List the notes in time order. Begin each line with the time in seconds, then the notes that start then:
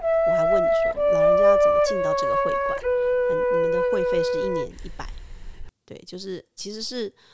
0.00 E5
0.95 D5
1.85 C#5
2.82 B4